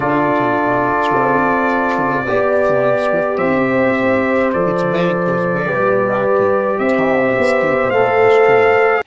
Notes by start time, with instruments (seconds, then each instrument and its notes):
0.00 tuba D4, trombone F4, horn A4, trumpet D5
1.13 tuba C4
2.27 tuba B3, trombone G4, horn D5
3.37 tuba C4, horn C5, trumpet E5
4.53 tuba F3, trombone A4, trumpet D5
5.65 tuba G3, trombone G4, horn B4
6.79 tuba C4, horn C5, trumpet E5
7.37 tuba B3
7.90 tuba A3, trombone A4, trumpet F5